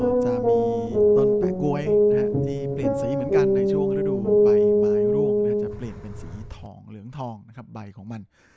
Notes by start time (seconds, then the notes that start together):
0.00 B3
0.43 A#3
0.93 G#3
1.40 F#3
1.84 G#3
2.33 C#3
2.82 C#4
3.29 G3
4.25 G#3